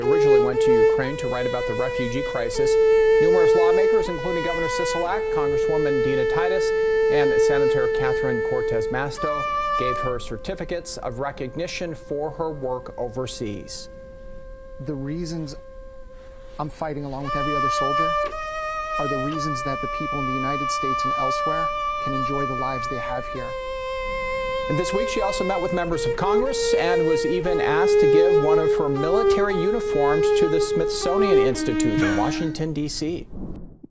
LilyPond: \new Staff \with { instrumentName = "viola" } { \time 4/4 \tempo 4 = 59 gis'8 a'8 b'4. a'4. | b'4 a'2.~ | a'4 d''4 c''2~ | c''1~ |
c''4 d''4 dis''4 d''4~ | d''2. c''4~ | c''4. ais'16 gis'16 ais'4 gis'4~ | gis'8 g'8 gis'4. g'8 dis'4 | }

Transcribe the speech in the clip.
originally went to Ukraine to write about the refugee crisis. Numerous lawmakers, including Governor Sisolak, Congresswoman Dina Titus, and Senator Catherine Cortez Masto, gave her certificates of recognition for her work overseas. The reasons I'm fighting along with every other soldier are the reasons that the people in the United States and elsewhere can enjoy the lives they have here. And this week, she also met with members of Congress and was even asked to give one of her military uniforms to the Smithsonian Institute in Washington, D.C.